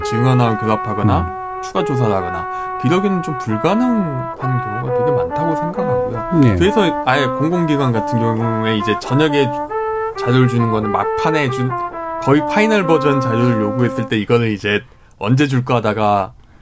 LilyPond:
\new Staff \with { instrumentName = "trombone" } { \time 4/4 \tempo 4 = 136 gis'4 fis'2. | gis'4 fis'2. | e'2 fis'4 b4 | d'4 b4 e'4 d'4 |
c'4 e'4 d'4 e'4 | f'8 e'8 d'4 a'4 g'4 | f'8 g'8 a'4 g'8 f'8 e'4 | d'4 c'2. | }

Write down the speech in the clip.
증언하고 결합하거나 음. 추가 조사를 하거나 기록에는 좀 불가능한 경우가 되게 많다고 생각하고요. 예. 그래서 아예 공공기관 같은 경우에 이제 저녁에 자료를 주는 거는 막판에 준 거의 final 버전 자료를 요구했을 때 이거를 이제 언제 줄까 하다가